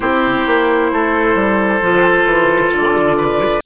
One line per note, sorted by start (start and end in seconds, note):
0.00 0.46 C4
0.00 1.82 E4
0.00 0.91 G4
0.00 2.73 C5
0.46 0.91 A#3
0.91 1.34 A3
0.91 3.17 A4
1.34 1.80 G3
1.81 2.25 F3
1.81 3.61 F4
2.25 2.70 E3
2.71 3.61 D3
2.71 3.61 D5
3.17 3.61 B4